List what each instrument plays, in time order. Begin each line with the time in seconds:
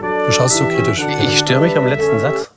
0.00 tuba F#3, trombone D4, horn A4, trumpet D5
0.48 tuba E3, horn G4, trumpet E5
0.73 trombone C#4
0.96 tuba D3, trombone D4, horn F#4, trumpet F#5
1.46 tuba G3, horn B4, trumpet E5
1.95 tuba A3, trombone C#4, horn A4
2.20 horn G4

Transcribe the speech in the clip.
Du schaust so kritisch. Ich störe mich am letzten Satz.